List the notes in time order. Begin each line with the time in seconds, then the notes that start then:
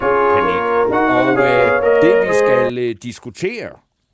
0.00 C#4 F4 G#4 C#5
0.43 A#3 A#4
0.90 D#4 F#4 F#5
1.14 C5
1.34 C#4 G#4 C#5 F5
1.58 B3
1.80 A#3 A#4 D#5
2.25 G#3 G#4 C5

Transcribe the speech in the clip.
panik. Og øh, det, vi skal øh, diskutere,